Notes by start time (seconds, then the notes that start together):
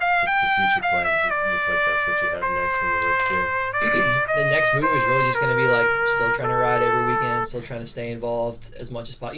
0.00 F5
0.27 G5
0.82 F5
1.04 E5
1.30 D5
2.41 C5
3.73 D5
4.27 D#5
4.82 C5
5.34 A#4
6.43 A4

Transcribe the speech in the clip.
what's the future plans? It looks like that's what you have next on the list here. the next move is really just going to be like still trying to ride every weekend, still trying to stay involved as much as possible.